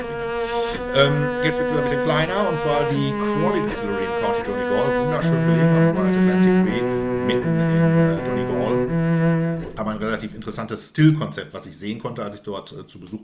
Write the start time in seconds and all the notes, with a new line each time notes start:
0.00 A#3
0.76 B3
2.24 A#3
2.94 G#3
3.73 A#3
4.45 B3
5.21 E3
5.94 F#3
6.67 B2
7.43 E3
8.17 B2
8.87 E3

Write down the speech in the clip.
bringen. Ähm, jetzt wird es wieder ein bisschen kleiner und zwar die Crawley Distillery in County Donegal, wunderschön gelegen am Wild Atlantic Way mitten in äh, Donegal aber ein relativ interessantes Still-Konzept, was ich sehen konnte, als ich dort äh, zu Besuch